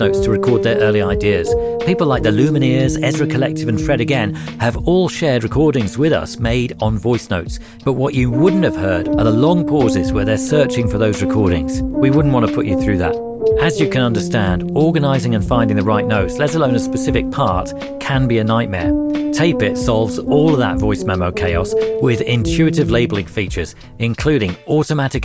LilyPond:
\new Staff \with { instrumentName = "tuba" } { \time 4/4 \tempo 4 = 83 g4 gis4 ais4 dis4~ | dis2 ais2~ | ais2.~ ais8 dis'8~ | dis'8 d'4 c'4 b4 c'8~ |
c'8 d'4 c'8 ais8 a8 g8 f8~ | f4. c'8 b4 c'4 | cis'2 d'4 b4 | c'4 fis8 gis8 a4 e4 | }